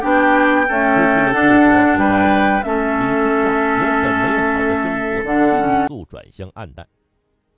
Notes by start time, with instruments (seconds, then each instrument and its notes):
0.00 bassoon B3, clarinet D4, oboe G4, flute G5
0.68 clarinet A3, bassoon C#4, oboe A4
1.30 clarinet D4, bassoon D4, flute F#5
1.97 bassoon G3, oboe B4, flute G5
2.62 bassoon A3, clarinet C#4, oboe A4, flute E5
5.23 bassoon D3, clarinet D4, flute F#5
5.56 clarinet C#4